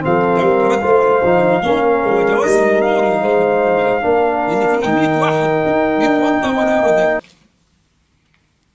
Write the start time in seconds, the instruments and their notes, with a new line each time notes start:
0.00 tuba F3, trombone C4, horn A4, trumpet F5
0.41 tuba G3, horn A#4
0.81 tuba A3, trombone F4, horn C5
1.23 tuba F3, trombone D#4
1.63 tuba A#3, trombone C#4, horn A#4
2.03 tuba G#3
2.42 tuba G3, trombone D#4, trumpet D#5
2.81 trumpet F5
3.21 tuba G#3, horn C5
4.01 tuba A#3, trombone D4, horn A#4
4.81 tuba D#3, trombone D#4, trumpet G5
5.66 tuba D#4
6.00 tuba D4
6.43 tuba C4, horn D#5
6.82 tuba A#3